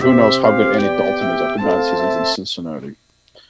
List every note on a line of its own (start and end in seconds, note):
0.00 0.78 C4
0.00 1.58 G4
0.00 0.81 C5
0.00 0.39 E5
0.43 0.78 F5
0.78 1.57 B3
0.78 1.20 D5
0.78 1.57 G5
1.20 1.59 E5
1.57 2.36 A3
1.57 2.36 C4
1.57 1.99 F5
1.57 2.36 A5
1.99 2.36 E5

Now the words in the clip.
Who knows how good Andy Dalton is after nine seasons in Cincinnati.